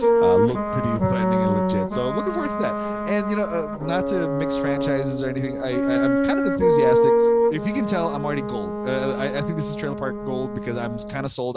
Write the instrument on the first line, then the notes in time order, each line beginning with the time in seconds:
bassoon
0.00 A#3
0.53 G#3
0.99 F#3
1.89 G#3
3.79 C#3
5.68 C#4
6.59 A#3
7.52 G#3